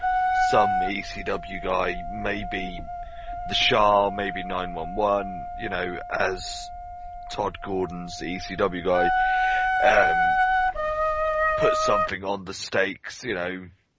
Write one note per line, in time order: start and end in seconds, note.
0.00 0.88 F#5
0.88 8.92 F5
8.92 10.71 F#5
10.74 12.09 D#5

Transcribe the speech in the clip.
some ECW guy, maybe the Shah, maybe 911, you know, as Todd Gordon's ECW guy. Um, put something on the stakes, you know,